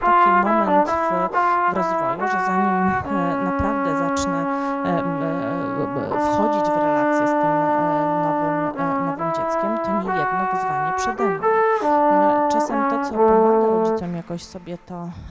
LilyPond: \new Staff \with { instrumentName = "trombone" } { \time 4/4 \tempo 4 = 137 f'4 e'8 d'8 e'4 f'4 | e'4 fis'2 cis'4~ | cis'1~ | cis'2 d'2~ |
d'1 | cis'4 e'2 fis'4~ | fis'4. g'8 a'4 d'4~ | d'4 cis'4 a2 | }